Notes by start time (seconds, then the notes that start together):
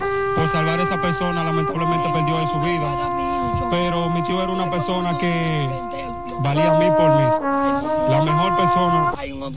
0.00 G4
1.74 F4
6.55 D#4
7.41 C#4
7.83 D#4
8.26 F4